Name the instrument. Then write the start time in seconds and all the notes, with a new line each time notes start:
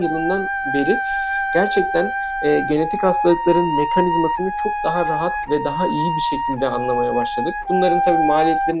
flute
0.00 G5
2.75 G#5
3.28 A#5
4.36 G#5
5.46 A#5
6.56 G#5
7.65 G5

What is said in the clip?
yılından beri gerçekten e, genetik hastalıkların mekanizmasını çok daha rahat ve daha iyi bir şekilde anlamaya başladık. Bunların tabii maliyetlerin